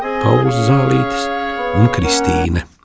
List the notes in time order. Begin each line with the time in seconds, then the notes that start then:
0.00 C4 G#4 D#5 G#5
0.43 C#4 C#5 F5
1.56 B3
1.99 A#3 C#4 F#5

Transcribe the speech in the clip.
Pauls Zālītis un Kristīne